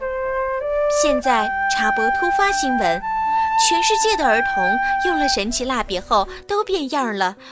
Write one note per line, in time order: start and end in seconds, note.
0.00 0.60 C5
0.60 1.20 D5
1.22 3.01 G5
3.01 4.21 A5
4.21 5.41 G5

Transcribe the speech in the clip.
现在插播突发新闻：全世界的儿童用了神奇蜡笔后都变样了。